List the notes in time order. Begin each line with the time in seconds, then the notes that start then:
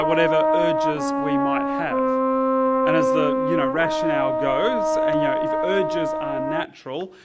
0.00 D#4
0.95 C#4
1.87 C4
3.81 D#4